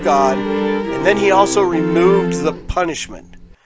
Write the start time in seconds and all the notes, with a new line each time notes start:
0.00 G3 D4 G4 A#4
0.44 A4
0.83 C3 E4 G4
1.69 F3 C4 F4 A4